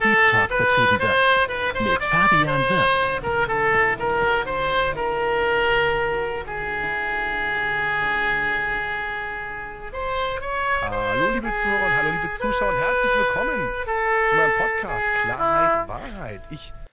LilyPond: \new Staff \with { instrumentName = "oboe" } { \time 4/4 \tempo 4 = 121 a'4 b'4 c''4 b'8 c''8 | d''4 c''4. ais'8 a'4 | ais'4 c''4 ais'2~ | ais'4 gis'2.~ |
gis'1 | c''4 cis''4 c''4 gis'4~ | gis'4 b'2. | a'2 gis'4 e'4 | }